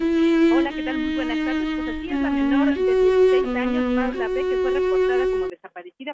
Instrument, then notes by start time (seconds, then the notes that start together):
viola
0.00 E4
0.69 D#4
2.10 C#4
2.76 F#4
3.44 B3
4.14 F#4